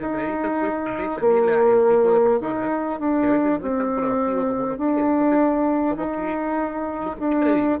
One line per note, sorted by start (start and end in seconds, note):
0.00 1.20 D#4
1.20 2.40 A#3
2.40 2.99 D#4
2.99 3.59 D4
3.62 4.77 C4
4.77 5.96 D4
5.96 7.16 D#4
7.19 7.79 D4